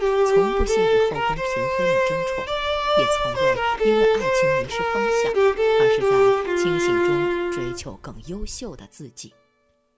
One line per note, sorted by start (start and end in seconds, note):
0.00 0.67 G4
0.67 1.11 A4
1.14 1.36 A#4
1.36 2.47 C5
2.47 3.35 D5
3.35 3.55 C5
3.55 3.77 A#4
3.79 4.20 A4
4.20 4.64 C5
4.70 5.34 A#4
5.34 5.56 G4
5.56 6.00 A4
6.00 6.44 G4
6.46 7.79 F4